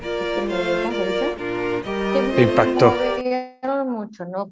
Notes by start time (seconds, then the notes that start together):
0.00 A#3 F4 A#4 D5
0.47 A3 C5 F5
0.88 A#3 A#4 D5
1.37 A#2 D4 F4 A#4
1.83 G3 G4 A#4 D#5
2.29 A3 F4 C5
2.73 A#3 A#4 D5
2.98 G4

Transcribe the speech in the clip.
pues que me, ¿cómo se dice? Que me impactó. movieron mucho, ¿no?